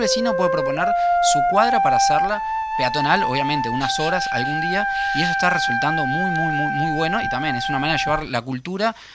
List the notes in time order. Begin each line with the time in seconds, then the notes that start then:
0.00 C5
0.76 F5
1.52 G5
2.29 A5
3.81 G5